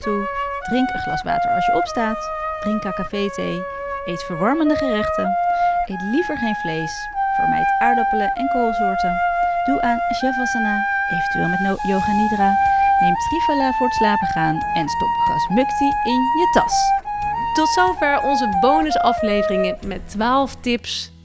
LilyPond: \new Staff \with { instrumentName = "flute" } { \time 4/4 \tempo 4 = 97 cis''4 fis''4 f''4 dis''4~ | dis''4 cis''2~ cis''8 dis''8~ | dis''8 f''4 gis''2 g''8~ | g''4. f''2~ f''8~ |
f''8 g''2~ g''8 gis''4 | g''4~ g''16 ais''8. a''4 g''8 gis''8 | ais''4 gis''4 ais''4 g''8 gis''8 | ais''4 gis''4 g''8 f''8 dis''4 | }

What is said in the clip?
toe. Drink een glas water als je opstaat. Drink KKV-thee. Eet verwarmende gerechten. Eet liever geen vlees. Vermijd aardappelen en koolsoorten. Doe aan Shavasana, eventueel met Yoga Nidra. Neem Trifala voor het slapen gaan. En stop gasmukti in je tas. Tot zover onze bonusafleveringen met 12 tips